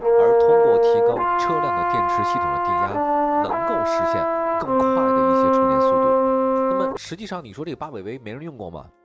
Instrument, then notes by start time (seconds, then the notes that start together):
trombone
0.00 A#3
1.16 F4
2.90 D4
3.51 E4
4.64 C4